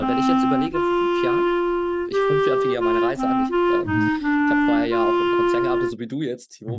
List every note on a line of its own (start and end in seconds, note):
0.00 0.69 C4
0.71 2.10 F4
2.10 2.77 G4
2.77 3.12 F4
3.15 3.49 C4
3.49 3.84 F4
3.84 4.19 D#4
4.20 4.88 D4
4.88 5.92 F4